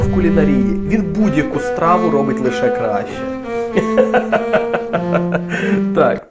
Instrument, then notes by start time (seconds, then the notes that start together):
double bass
0.00 G3
1.22 C4
1.56 B3
1.84 A3
2.47 B3
3.12 C4
3.43 A#3
3.71 A3
4.34 A#3
4.95 F3
5.55 G3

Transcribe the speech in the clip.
в кулінарії. Він будь-яку страву робить лише краще. так,